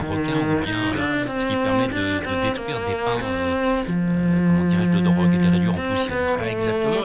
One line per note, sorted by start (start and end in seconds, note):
0.00 0.64 D#3
0.64 0.96 D#4
0.97 1.26 D4
1.26 1.90 C4
1.91 2.23 D4
2.24 2.56 C4
2.56 3.19 A#3
3.20 3.84 C4
3.86 5.76 F3
5.76 6.08 C4
6.09 6.39 B3
6.39 7.02 A3